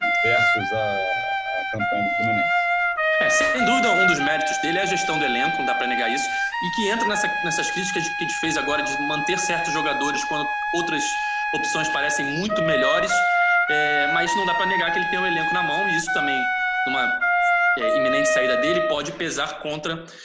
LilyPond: \new Staff \with { instrumentName = "trumpet" } { \time 4/4 \tempo 4 = 101 f''4 g''2 f''4~ | f''4 dis''4 f''4 g''4~ | g''2. ais''4 | gis''1~ |
gis''1~ | gis''4 dis''4 f''4 fis''4 | ais''4 gis''2 fis''4~ | fis''4 f''4 dis''2 | }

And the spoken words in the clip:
versus a, a campanha do Fluminense. É, sem dúvida, um dos méritos dele é a gestão do elenco, não dá para negar isso, e que entra nessa, nessas críticas que a gente fez agora de manter certos jogadores quando outras opções parecem muito melhores, é, mas não dá para negar que ele tem o um elenco na mão, e isso também, numa é, iminente saída dele pode pesar contra